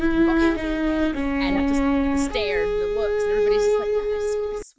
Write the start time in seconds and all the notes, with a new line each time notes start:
0.00 E4
0.55 D#4
1.14 C#4
2.30 G#4